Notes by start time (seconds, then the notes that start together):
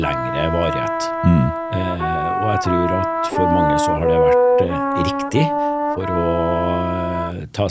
0.02 E4
1.99 F#4
2.65 E4
3.33 D4
4.01 B3
4.67 C#4
5.32 D4
5.99 E4